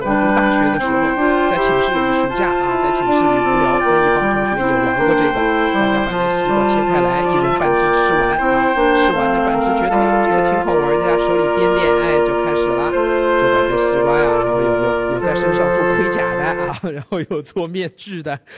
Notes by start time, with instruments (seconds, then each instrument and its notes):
0.00 bassoon G3, clarinet D4, oboe B4, flute G5
0.78 bassoon C4, clarinet E4, oboe C5
1.15 bassoon D4, clarinet F4
1.55 bassoon E4, clarinet G4
1.89 bassoon C4, clarinet E4
2.28 bassoon F4, clarinet F4, flute A5
2.67 bassoon E4
3.06 bassoon D4, oboe D5
3.43 bassoon C4
3.80 bassoon A#3, flute G5
4.20 bassoon G3
4.56 bassoon C4, clarinet E4, oboe C5
4.95 bassoon A#3, clarinet D4
5.32 bassoon A3, clarinet E4
5.73 bassoon G3
6.08 bassoon F3, clarinet F4, flute A5
6.48 bassoon G3
6.86 bassoon F3
7.24 oboe D5
7.42 oboe E5
7.59 bassoon A#3, oboe D5, flute G5
8.37 bassoon C4, clarinet E4, oboe C5
8.75 bassoon A#3, clarinet D4
9.10 bassoon A3, clarinet C4, flute F5
9.52 oboe A#4
9.88 bassoon G3, clarinet F4, oboe A4
10.29 bassoon F3
10.65 bassoon A#3, oboe A#4, flute D5
12.91 bassoon A3, oboe C5, flute C5
13.69 bassoon A#3, flute D5
14.05 oboe A#4
14.26 oboe A4
14.43 bassoon A#2, oboe A#4
15.19 bassoon F3, oboe A4, flute C5